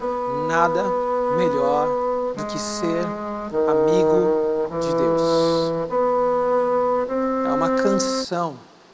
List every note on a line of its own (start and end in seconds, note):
0.00 2.34 B3
2.35 3.51 G#3
3.51 4.68 D#3
4.69 5.87 E3
5.89 7.06 B3
7.07 8.25 C4